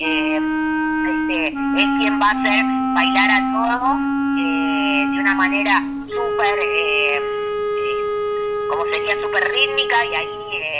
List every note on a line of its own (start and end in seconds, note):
0.00 1.51 D#4
1.51 2.26 C#4
2.28 3.78 C4
3.78 6.06 C#4
6.07 10.62 G#4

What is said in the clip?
este, es quien va a hacer bailar a todos eh, de una manera súper, eh, eh, como sería súper rítmica y ahí